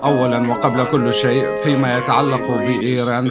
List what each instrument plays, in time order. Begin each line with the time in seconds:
0.00 tuba C4, trombone D#4, horn D#5, trumpet G#5
0.29 trumpet F#5
0.48 tuba C#4, trombone E4, horn G#4, trumpet E5
0.72 trombone F#4, horn A#4
0.93 tuba G#3, trombone G#4, horn C5, trumpet D#5
1.89 tuba A#3, trombone F4, horn A#4, trumpet C#5
2.35 tuba C4, trombone D#4, horn G#4, trumpet D#5
2.58 horn F#4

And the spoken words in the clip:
أولا وقبل كل شيء فيما يتعلق بإيران